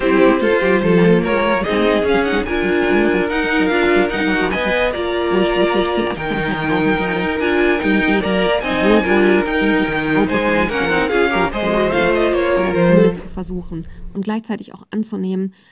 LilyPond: <<
  \new Staff \with { instrumentName = "violin" } { \time 4/4 \tempo 4 = 146 c''2. cis''4 | dis''4 f''8 fis''8 gis''2 | fis''4 f''4 fis''4 gis''4 | ais''2. g''4~ |
g''2 gis''4 g''4 | ais''4 gis''2 g''4~ | g''4 gis''4 fis''4 f''4 | dis''4 f''8 dis''8 cis''4 c''4 | }
  \new Staff \with { instrumentName = "violin" } { \time 4/4 g'4 a'8 g'8 a'4 ais'4 | gis'2 ais'2~ | ais'2. dis''4 | d''2. ais'4~ |
ais'1 | d''4 dis''4 ais'2~ | ais'4 c''4 ais'4 gis'8 ais'8 | c''2~ c''8 ais'4 a'8 | }
  \new Staff \with { instrumentName = "viola" } { \time 4/4 e'4 f'2. | dis'4 cis'8 dis'8 f'2 | dis'4 f'4 dis'8 fis'8 b'4 | f'2. dis'4~ |
dis'2 f'4 dis'4 | ais'4 dis'4 f'4 dis'4~ | dis'2 cis'8 dis'8 f'8 g'8 | gis'8 fis'8 f'2. | }
  \new Staff \with { instrumentName = "cello" } { \time 4/4 c'4 f'4 f4 ais4 | c'4 cis'4 d'2 | dis'4 d'4 dis'4 b4 | ais2. dis4~ |
dis4 dis'4 d'4 dis'4 | ais4 c'4 d'4 dis'4 | dis4 gis4 ais8 c'8 cis'4 | gis4 a4 ais4 f4 | }
>>